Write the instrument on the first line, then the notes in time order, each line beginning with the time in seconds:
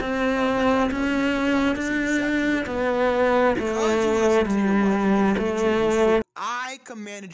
cello
0.00 C4
0.90 C#4
1.75 D4
2.66 B3
3.58 A3
4.45 G3
5.37 A3